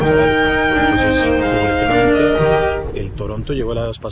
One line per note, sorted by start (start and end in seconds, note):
0.00 0.47 D#3
0.00 1.90 D#4
0.00 0.96 A#4
0.00 1.41 G5
0.47 0.70 D#4
0.74 0.97 D4
0.96 1.19 C4
0.96 1.90 C5
1.19 1.40 A#3
1.40 1.86 G#3
1.40 2.12 F5
1.86 2.33 A#3
1.86 2.36 D4
1.86 2.85 A#4
2.12 2.83 D#5
2.36 2.86 D#3
2.36 2.83 G4